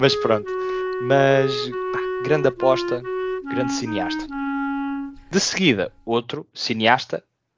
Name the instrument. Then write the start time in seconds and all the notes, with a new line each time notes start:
clarinet
0.00 G#4
0.42 F#4
1.26 G#4
1.68 F#4
2.57 F4
3.00 F#4
3.41 C#4
3.82 D#4
4.27 C#4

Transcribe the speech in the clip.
Mas pronto. Mas pá, grande aposta, grande cineasta. De seguida, outro cineasta